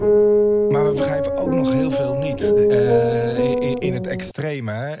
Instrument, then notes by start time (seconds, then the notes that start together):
tuba
0.00 G#3
0.97 C#4
1.46 C4
1.89 C#4
2.41 G#3
2.87 A#3
3.35 B3
3.81 F#3